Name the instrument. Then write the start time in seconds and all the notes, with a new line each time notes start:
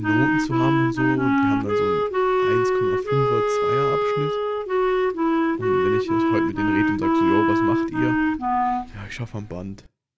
clarinet
0.00 D#4
0.48 E4
0.93 D#4
1.16 C#4
1.65 G#4
2.10 F#4
3.04 G#4
4.66 F#4
5.13 E4
5.58 F#4
6.04 E4
6.52 D#4
6.98 E4
7.89 D#4
8.37 B3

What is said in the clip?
Noten zu haben und so. Und die haben dann so einen 1,5er Zweier-Abschnitt. Und wenn ich heute mit denen rede und sage so, yo, was macht ihr? Ja, ich schaffe am Band.